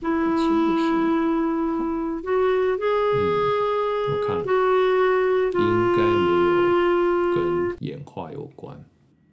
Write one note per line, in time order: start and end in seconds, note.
0.02 2.23 E4
2.23 2.78 F#4
2.78 4.44 G#4
4.44 5.52 F#4
5.52 7.74 F4